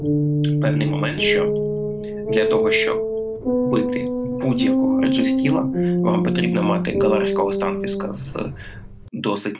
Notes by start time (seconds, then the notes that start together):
0.00 D3
1.16 G#3
2.25 A3
3.45 B3
4.59 C4
5.73 F3
6.93 G3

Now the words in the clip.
певний момент, що для того, щоб бити будь-якого Реджестіла, вам потрібно мати Галарського Станфіска з досить